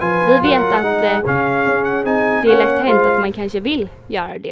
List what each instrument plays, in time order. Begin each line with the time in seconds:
0.00 tuba F3, trombone F4, horn B4, trumpet G#5
0.42 tuba F#3, horn A#4, trumpet F#5
0.80 tuba G#3, trombone D#4, horn G#4
1.25 tuba C#3, trombone C#4, trumpet F5
1.66 tuba C#4
1.84 trumpet F#5
2.04 tuba C4, trombone D#4, trumpet G#5
2.45 tuba A#3, trombone C#4, horn C#5, trumpet F#5
2.83 tuba G#3, trombone F4, horn C5
2.89 trumpet F5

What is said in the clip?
vi vet att eh, det är lätt hänt att man kanske vill göra det.